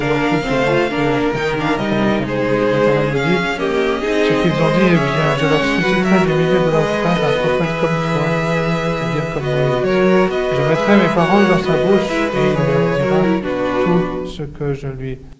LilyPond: <<
  \new Staff \with { instrumentName = "violin" } { \time 4/4 \tempo 4 = 134 f''2. g''8 f''8 | dis''4 c''2 f''4 | dis''2. e''4 | fis''4. e''8 dis''2~ |
dis''4 e''2.~ | e''4 dis''4 cis''4 dis''4 | e''4 fis''4 dis''4 e''8 dis''8 | cis''2 b'2 | }
  \new Staff \with { instrumentName = "violin" } { \time 4/4 ais'4 c''4 ais'2~ | ais'4 gis'2. | g'4 gis'4 c''4 cis''4~ | cis''4 b'8 ais'8 b'2~ |
b'1~ | b'2 ais'4 b'4~ | b'4 cis''4 b'2~ | b'4 ais'4 fis'2 | }
  \new Staff \with { instrumentName = "viola" } { \time 4/4 d'4 c'8 f'8 d'4 dis'8 d'8 | dis'2. cis'4 | ais4 dis'4 gis'2 | cis'4 fis'2 gis'4 |
a'8 fis'8 gis'2.~ | gis'4 fis'2. | gis'4 fis'2 e'8 fis'8 | gis'4 fis'8 e'8 d'2 | }
  \new Staff \with { instrumentName = "cello" } { \time 4/4 ais4 a4 ais4 dis4 | g4 gis2 cis'4~ | cis'4 c'4 gis4 cis'8 b8 | ais8 gis8 fis4 b4 gis4 |
b4 e2.~ | e4 b4 fis4 b8 ais8 | gis4 ais4 b8 ais8 gis8 fis8 | e4 fis4 b,2 | }
>>